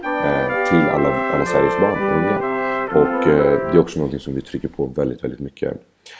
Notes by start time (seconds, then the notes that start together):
0.00 B3 D4 D5 G5
0.49 G4 F5
0.95 C4 C5 E5
1.43 F3 A4 D5
1.94 G3 G4 B4
2.40 C3 C5 E5
2.87 F3 C4 F4 A4
3.10 B3
3.36 C4 E4 G4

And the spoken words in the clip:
eh, till alla, alla Sveriges barn och unga. Och eh, det är också någonting som vi trycker på väldigt, väldigt mycket.